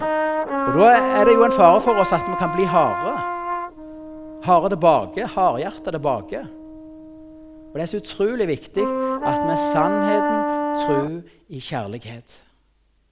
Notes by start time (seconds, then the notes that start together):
0.00 D#4
0.47 C#4
0.91 C4
1.86 F4
3.70 D#4
8.76 C4
9.20 D4